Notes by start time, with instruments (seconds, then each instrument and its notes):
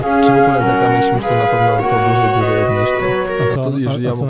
0.00 clarinet C#4, double bass C#4, viola G#4, flute F5
0.59 double bass F#3, viola A#4, flute F#5
1.17 double bass G#3, clarinet G#4, viola B4, flute F5
1.78 double bass A#3, clarinet F#4, viola C#5, flute F#5
2.39 double bass B3, flute D#5
2.67 viola B4
2.99 double bass F#3, flute C#5
3.27 viola A#4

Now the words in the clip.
czy w ogóle zagramy się już to na pewno po dużej, dużej obniżce. A co, a, a, a ja co mogę...